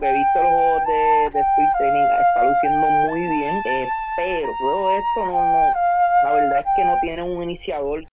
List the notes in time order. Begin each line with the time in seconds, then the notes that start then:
0.00 G5
0.84 A5
1.33 G5
1.74 F5
2.63 G5
3.07 A5
4.42 A#5
5.32 G5
5.74 F5
6.64 G5